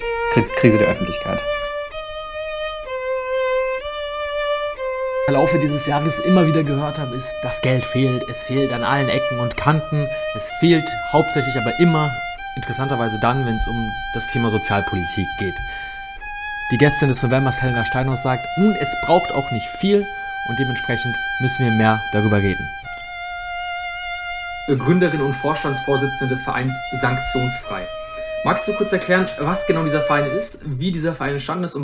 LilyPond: \new Staff \with { instrumentName = "violin" } { \time 4/4 \tempo 4 = 63 ais'8 c''8 d''4 dis''4 c''4 | d''4 c''4 d''4 dis''4~ | dis''4 d''4 dis''4 f''4~ | f''4 g''2.~ |
g''4 gis''4 g''4 f''4~ | f''4 g''2. | f''2 g''2 | f''4 dis''2 d''4 | }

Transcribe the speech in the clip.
Krise der Öffentlichkeit. Im Laufe dieses Jahres immer wieder gehört habe, ist, das Geld fehlt. Es fehlt an allen Ecken und Kanten. Es fehlt hauptsächlich aber immer, interessanterweise dann, wenn es um das Thema Sozialpolitik geht. Die Gästin des Novembers, Helena Steinhaus, sagt, nun, es braucht auch nicht viel und dementsprechend müssen wir mehr darüber reden. Gründerin und Vorstandsvorsitzende des Vereins Sanktionsfrei. Magst du kurz erklären, was genau dieser Verein ist, wie dieser Verein entstanden ist und